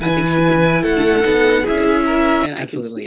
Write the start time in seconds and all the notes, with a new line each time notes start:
0.00 E3 E4 B4 G#5
0.83 A3 A4 F#5
1.23 B3 D#4
1.62 E4 G#4 E5
1.69 C#4
2.05 A#4